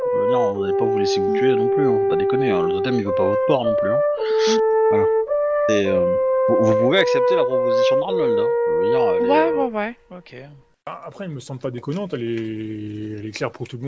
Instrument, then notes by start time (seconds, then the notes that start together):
horn
0.00 B4
0.55 G4
3.05 C5
3.63 D5
4.18 A4
5.27 D5
5.84 C5
6.95 B4
7.49 C5
8.08 A#4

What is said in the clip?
Je veux dire, on n'allez pas vous laisser vous Mm. tuer non plus, hein, faut pas déconner. hein. Le totem il veut pas votre port non plus. Hein. Mm. Voilà. Et euh, vous, vous pouvez accepter la proposition d'Arnold. Hein. Je veux dire, elle est, Ouais, euh, ouais, ouais. Ok. Ah, Après, elle me semble pas déconnante, elle est, elle est claire pour tout le